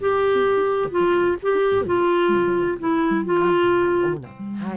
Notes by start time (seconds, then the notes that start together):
0.00 G4
0.90 F4
1.42 G4
1.85 F4
2.79 E4
3.25 F4